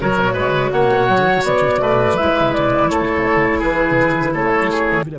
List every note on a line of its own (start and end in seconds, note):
0.00 0.34 F#3
0.00 2.17 F#4
0.00 0.33 A#4
0.00 0.71 C#5
0.33 0.70 G#3
0.33 0.69 B4
0.71 1.08 A#3
0.71 1.81 C#5
0.71 1.43 F#5
1.08 1.43 F#3
1.43 1.79 B3
1.43 2.16 D5
1.80 2.16 A3
1.80 2.89 B4
2.16 2.89 G#3
2.16 5.03 E4
2.16 2.52 E5
2.53 2.88 D5
2.88 3.62 A3
2.88 3.58 A4
2.88 3.60 C#5
3.58 4.33 E3
3.58 4.31 G#4
3.58 4.34 B4
4.33 5.03 A3
4.33 4.70 A4
4.33 5.03 C#5
4.70 5.03 G#4